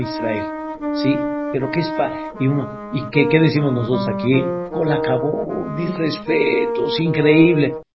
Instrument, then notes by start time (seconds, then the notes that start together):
bassoon
0.00 D#4
0.79 D4
1.58 D#4
2.33 G#3
3.12 A#3
3.54 G#3
3.90 G3
4.30 F3
4.69 D#3
5.47 G#3
6.25 A#3
7.02 D#3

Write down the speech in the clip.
Israel, ¿sí? Pero ¿qué es para y uno y qué, qué decimos nosotros aquí? Con acabó, disrespeto, es increíble.